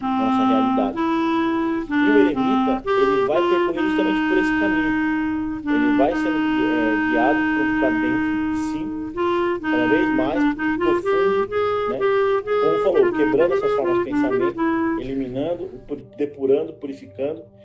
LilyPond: \new Staff \with { instrumentName = "clarinet" } { \time 4/4 \tempo 4 = 128 c'2 e'2 | d'4 c'4 g'4 f'4 | dis'1 | d'4 dis'2.~ |
dis'2.~ dis'8 f'8~ | f'8 dis'4. d'8 dis'8 f'8 g'8~ | g'8 gis'4 g'4 gis'4 g'16 f'16 | dis'8 f'16 g'16 gis'8 f'8 d'8 g'16 f'16 e'4 | }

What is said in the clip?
da nossa realidade. E o eremita, ele vai percorrer justamente por esse caminho. Ele vai sendo é, guiado para dentro de si, cada vez mais profundo, né? Como falou, quebrando essas formas de pensamento, eliminando, depurando, purificando.